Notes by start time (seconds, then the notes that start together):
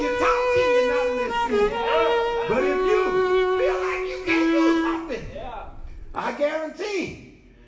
0.00 B4
1.27 A#4
1.50 G#4
1.71 A#4
2.56 F#4
4.25 E4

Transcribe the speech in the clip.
You're talking, you're not listening. Yeah. But if you feel like you can't do something, Yeah. I guarantee,